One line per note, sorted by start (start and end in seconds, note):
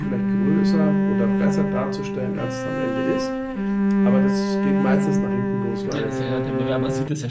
0.01 2.36 G3
2.37 3.55 C4
3.55 5.87 G3
5.87 7.05 C3